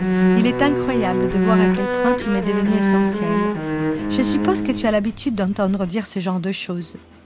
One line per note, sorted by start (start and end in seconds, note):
0.00 0.43 F#3
0.43 1.31 B2
1.31 1.75 F#3
1.75 2.20 B3
2.21 2.42 A#3
2.42 2.65 G#3
2.67 3.12 G3
3.12 3.55 G#3
3.55 3.98 D#3
3.98 4.88 G#2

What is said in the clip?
Il est incroyable de voir à quel point tu m'es devenu essentiel. Je suppose que tu as l'habitude d'entendre dire ce genre de choses.